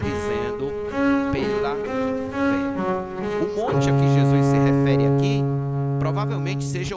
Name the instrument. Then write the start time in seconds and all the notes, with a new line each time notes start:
double bass
0.00 G#3
0.91 C#4
1.41 G#3
1.86 C4
2.32 C#4
2.75 F#3
3.21 G#3
3.71 C#3